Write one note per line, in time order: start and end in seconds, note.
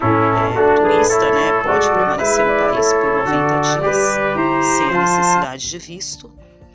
0.00 0.55 A2
0.00 0.55 C#4
0.00 0.52 E4
0.00 0.82 A4
0.54 1.64 A3
0.54 1.10 D4
0.54 0.81 F#4
0.83 1.08 G#4
0.83 1.09 B4
1.08 1.65 E4
1.08 2.17 A4
1.08 1.64 C#5
1.66 1.92 G#3
1.66 2.18 F#4
1.66 2.18 D5
1.92 2.19 F#3
2.17 2.74 G#3
2.17 3.25 E4
2.17 2.72 B4
2.17 2.45 E5
2.47 2.73 D5
2.73 3.25 A3
2.73 3.84 A4
2.73 3.27 C#5
3.25 3.79 D3
3.25 3.80 F#4
3.25 4.35 D5
3.80 4.34 G3
3.80 4.90 G4
3.80 4.37 B4
4.34 4.89 E4
4.34 5.45 C5
4.34 4.89 A#5
4.89 5.43 F3
4.89 5.45 F4
4.89 5.45 A5